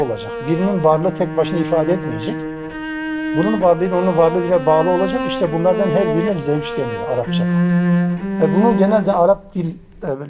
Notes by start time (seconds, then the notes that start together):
0.00 A#3
0.91 D#3
2.70 D#4
3.64 A#3
4.53 C4
5.45 A3
6.32 A#3
7.26 F3
8.20 G3